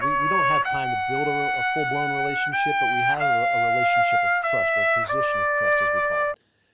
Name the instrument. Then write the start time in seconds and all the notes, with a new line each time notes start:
trumpet
0.00 C#5
0.64 F#5
2.52 G5
3.19 F5
4.43 E5
5.08 D5